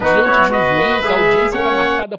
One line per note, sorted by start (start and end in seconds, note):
0.00 0.76 B3
0.00 0.26 D#4
0.00 0.51 F#4
0.00 0.23 B4
0.23 0.50 E4
0.23 0.49 C#5
0.50 1.00 F#4
0.50 1.51 B4
0.50 1.01 D#5
0.76 1.02 A#3
1.01 1.53 G#3
1.01 1.53 G#4
1.01 1.52 E5
1.51 2.03 A#3
1.51 2.03 C#4
1.51 2.01 C#5
1.51 2.03 F#5